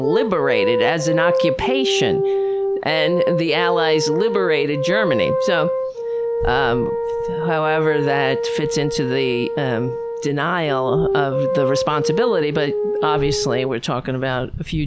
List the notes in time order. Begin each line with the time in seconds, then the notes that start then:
0.00 A4
0.33 B4
0.96 C5
1.59 G4
2.86 C5
3.45 A#4
4.70 C5
5.95 A#4
10.65 G4
11.28 C5
11.89 A#4
12.49 G#4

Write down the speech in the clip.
liberated as an occupation, and the Allies liberated Germany. So, um, however, that fits into the um, denial of the responsibility, but obviously we're talking about a few